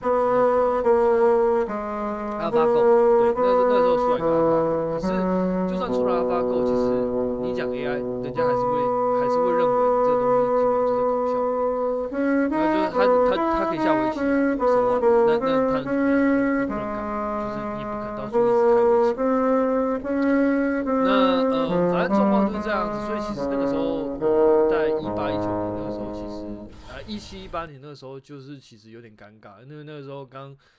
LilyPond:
\new Staff \with { instrumentName = "bassoon" } { \time 4/4 \tempo 4 = 72 b4 ais4 gis4 ais4 | b4 e4 fis4 b,4~ | b,2 b2~ | b2~ b8 cis'8 dis'8 b8 |
e'8 dis'8 cis'8 b8 ais8 c'8 cis'4 | gis2 ais4 c'4 | cis'4 c'4 f8 g8 gis4 | cis4 dis4 gis,2 | }